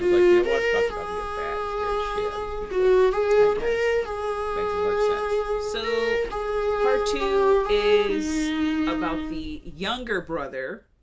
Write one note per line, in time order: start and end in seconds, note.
0.00 0.45 F4
0.45 0.90 A#4
0.90 2.70 G#4
2.71 3.12 F#4
3.12 3.57 G#4
3.61 4.05 A#4
4.05 5.84 G#4
5.84 6.29 A#4
6.30 7.20 G#4
7.20 7.65 G4
7.65 8.09 G#4
8.09 9.44 D#4